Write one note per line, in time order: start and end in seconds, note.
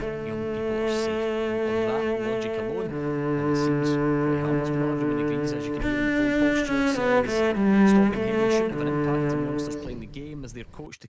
0.00 2.89 A3
2.89 5.80 D3
5.82 6.66 D4
6.66 6.95 C#4
6.95 7.24 B3
7.26 7.55 A3
7.55 8.13 G3
8.14 8.70 A3
8.70 9.86 D3